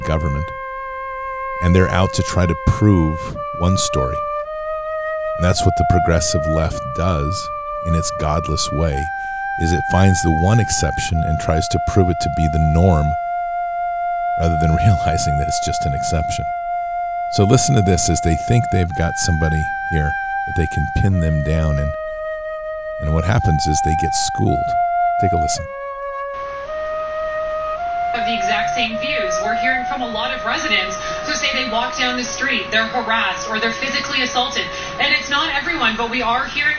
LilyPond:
\new Staff \with { instrumentName = "flute" } { \time 4/4 \tempo 4 = 54 c''2. d''4 | dis''4 f''8 dis''8 d''2 | g''2 f''2~ | f''1~ |
f''4 g''2 dis''4~ | dis''4 g''4 f''4 cis''4 | dis''4 f''4 dis''8 f''16 fis''16 dis''4~ | dis''4 cis''2. | }